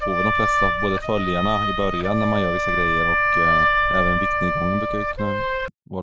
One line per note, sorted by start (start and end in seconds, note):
0.00 1.01 D5
1.01 2.04 D#5
2.04 5.14 D5
5.17 5.68 C5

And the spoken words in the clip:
får väl de flesta, både följarna i början när man gör vissa grejer och eh, även viktnedgången brukar kunna vara